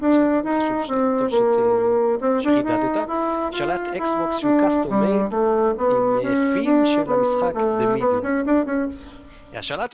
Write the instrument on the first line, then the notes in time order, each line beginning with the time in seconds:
bassoon
0.00 D4
0.43 D#4
0.87 C4
1.30 A#3
2.20 C4
2.43 D4
2.63 D#4
3.07 E4
3.52 F4
3.98 E4
4.42 D4
4.89 G3
5.30 A3
5.77 B3
6.21 C#4
6.63 D4
7.06 B3
7.54 A3
7.99 B3
8.22 C#4
8.45 D4
8.65 C#4